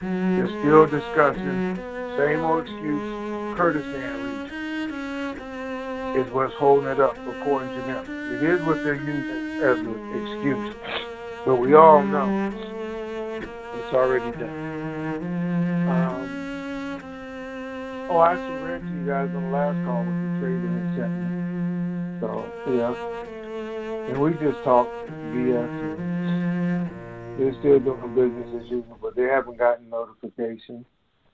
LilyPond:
\new Staff \with { instrumentName = "cello" } { \time 4/4 \tempo 4 = 67 fis8 gis8 ais8 fis8 b4 gis4 | cis'4 dis'8 cis'8 c'4 ais4 | c'4 d'4 dis'4 gis4 | ais4 g4 a4 ais4 |
dis4 f4 cis'4 c'4~ | c'4 f2.~ | f4 ais4 a4 ais4 | dis4 f4 ais,2 | }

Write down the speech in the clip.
They're still discussing same old excuse, Kurdistan region is what's holding it up according to them. It is what they're using as an excuse. But we all know it's already done. Um, oh, I actually read to you guys on the last call what the trader had sent me. So, yeah. And we just talked BS and they're still doing business as usual, but they haven't gotten notification.